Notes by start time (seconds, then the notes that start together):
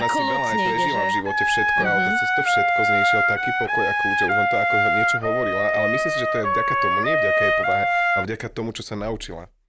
0.00 A#5
1.24 G#5
1.84 F#5
2.45 F5
3.36 F#5
3.67 G#5
4.28 F5
5.21 D#5
6.43 C#5
7.03 D#5
7.63 F5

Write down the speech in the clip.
ona si veľa aj prežila že... v živote všetko, mm-hmm. ale to cez to všetko z nej šiel taký pokoj a kľúč, už len to ako niečo hovorila, ale myslím si, že to je vďaka tomu, nie vďaka jej povahe, ale vďaka tomu, čo sa naučila.